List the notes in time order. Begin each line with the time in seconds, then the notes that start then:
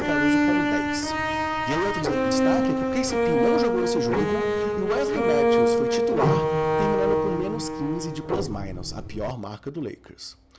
0.00 D4
1.03 D#4
2.07 C4
3.09 A#3
4.15 G#3
5.15 A#3
6.24 D#3